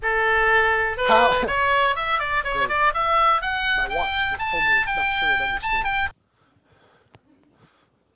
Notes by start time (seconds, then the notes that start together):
0.02 A4
0.97 B4
1.47 C#5
1.95 E5
2.19 D5
2.44 C#5
2.68 D5
2.94 E5
3.41 F#5
3.89 G5
4.38 A5
4.86 G5
5.62 A5
5.84 G5